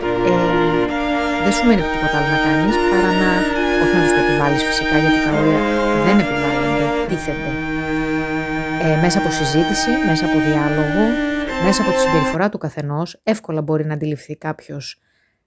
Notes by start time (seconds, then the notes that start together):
0.00 A#2 D4 F4 A#4
0.89 A#3 A#4 F5
1.78 D#4 G5
2.67 D4 F4 A#5
3.08 D#4
3.55 F4 G#5
4.42 D#4 G5
5.31 G#3 C5 F5
6.19 A#3 D4 A#4
7.07 D#3 D#4 G5
9.73 D#4
10.59 D4
11.47 C4 C5 A5